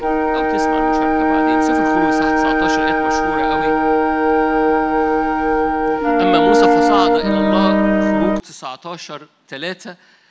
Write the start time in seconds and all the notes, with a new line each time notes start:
0.00 D#4 A#4 G5
3.58 D#3
6.00 A#3 D4 F5
7.19 G3 D#4 D#5